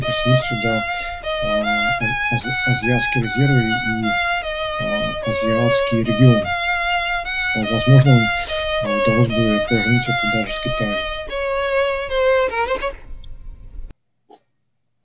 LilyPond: \new Staff \with { instrumentName = "violin" } { \time 4/4 \tempo 4 = 149 dis''4 f''2 dis''4 | f''4 gis''4 fis''4 gis''4 | fis''2 f''4 dis''4~ | dis''4 cis''2 dis''4 |
f''2 fis''4 dis''4 | f''4 dis''4 cis''4 dis''4 | fis''4 f''4 dis''2 | cis''2 c''4 ais'8 c''16 cis''16 | }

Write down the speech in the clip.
присоединить сюда ази, азиатские резервы и азиатский регион. возможно, удалось бы провернуть это даже с Китаем.